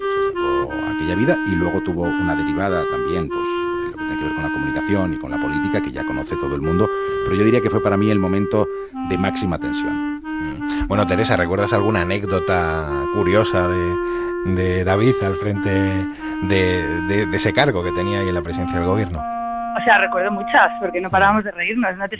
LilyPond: \new Staff \with { instrumentName = "clarinet" } { \time 4/4 \tempo 4 = 91 g'8 f'8 dis'2 d'4 | g'4 f'4 dis'2 | d'4 dis'8 f'8 g'2~ | g'4. c'4 d'4 dis'8 |
d'8 c'4 f'4 g'4 f'8~ | f'2~ f'8 g'4 d'8~ | d'8 dis'2~ dis'8 f'4 | c'4 ais2. | }